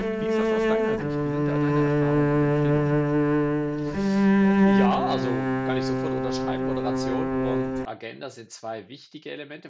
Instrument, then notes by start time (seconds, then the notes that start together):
cello
0.00 A3
0.98 D3
3.93 G3
4.92 C3